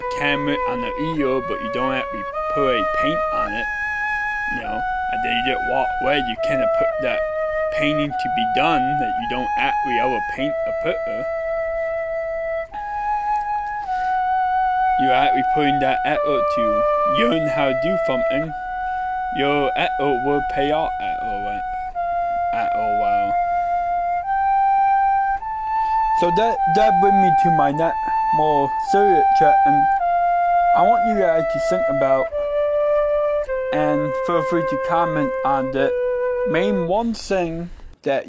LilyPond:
\new Staff \with { instrumentName = "flute" } { \time 4/4 \tempo 4 = 52 b'4 cis''4 dis''4 gis''4 | fis''4. e''8 dis''4 fis''4 | gis''4 e''2 gis''4 | fis''2 d''4 e''4 |
fis''2. f''4~ | f''4 g''4 a''4 g''4 | a''4 g''4 f''4 e''4 | d''4 c''2 b'4 | }